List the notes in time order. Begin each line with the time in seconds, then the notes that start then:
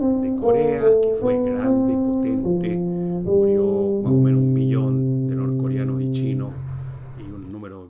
0.00 C4
0.42 A#3
0.80 A3
1.21 B3
1.62 C4
2.44 F3
3.25 G3
4.04 C3